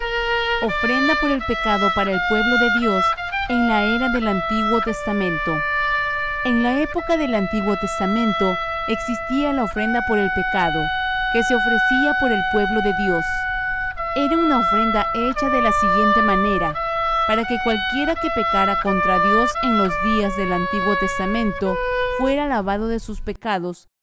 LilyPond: \new Staff \with { instrumentName = "oboe" } { \time 4/4 \tempo 4 = 86 ais'4 d''4 e''4 f''4 | e''8 f''16 g''16 f''4 e''4 d''4~ | d''2 e''2~ | e''2 fis''2~ |
fis''1 | e''2 d''2 | e''4 fis''4 e''4 d''4 | e''8 d''8 cis''2 b'4 | }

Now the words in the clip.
ofrenda por el pecado para el pueblo de Dios en la era del Antiguo Testamento. En la época del Antiguo Testamento existía la ofrenda por el pecado, que se ofrecía por el pueblo de Dios. Era una ofrenda hecha de la siguiente manera, para que cualquiera que pecara contra Dios en los días del Antiguo Testamento fuera lavado de sus pecados,